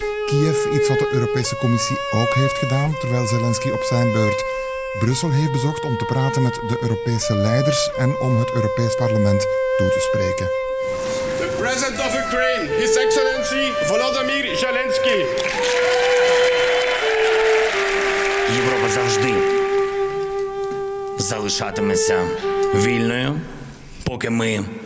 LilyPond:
\new Staff \with { instrumentName = "violin" } { \time 4/4 \tempo 4 = 83 gis'2 cis''2 | c''2. ais'4~ | ais'2 d''4 c''4~ | c''1~ |
c''8 e''4 a'4 d''4. | c''4. b'2 a'8~ | a'8 g'2.~ g'8~ | g'2 a'4 g'4 | }